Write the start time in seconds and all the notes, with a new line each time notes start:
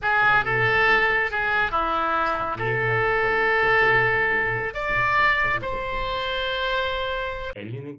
0.02 G#4
0.44 A4
1.30 G#4
1.71 E4
2.58 A4
4.73 D5
5.61 C5